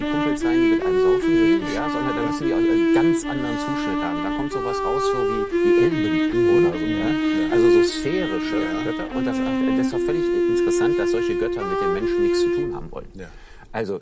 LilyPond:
\new Staff \with { instrumentName = "viola" } { \time 4/4 \tempo 4 = 150 d'4 e'4 fis'4 e'4 | d'2 e'2 | d'2.~ d'16 g'8.~ | g'4.~ g'16 f'4 dis'4 f'16~ |
f'8. dis'2 f'4 dis'16~ | dis'2~ dis'8. c'4~ c'16~ | c'8. f'2.~ f'16~ | f'4 g'4 f'2 | }